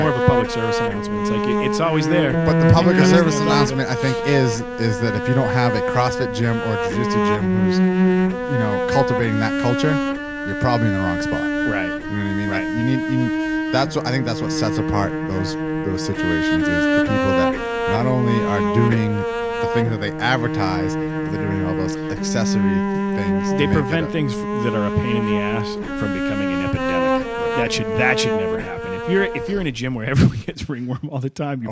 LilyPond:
\new Staff \with { instrumentName = "cello" } { \time 4/4 \tempo 4 = 65 b8 ais8 gis4 dis8 e8 fis8 gis8 | ais4 b2 ais8 gis8 | fis4 b4 cis'4 d'4~ | d'4 dis'2 dis4~ |
dis4. dis'8 d'8 c'8 ais8 gis8~ | gis8 ais4 dis2~ dis8 | g2 gis2 | cis'4 c'8 ais8 a4 ais4 | }